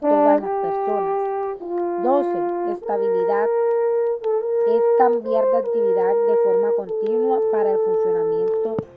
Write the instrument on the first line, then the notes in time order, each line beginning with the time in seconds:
horn
0.01 D4
0.38 G4
1.60 F4
2.82 A#4
4.21 A4
4.41 A#4
5.23 C5
5.63 A#4
6.86 A4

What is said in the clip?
todas las personas. 12. Estabilidad es cambiar de actividad de forma continua para el funcionamiento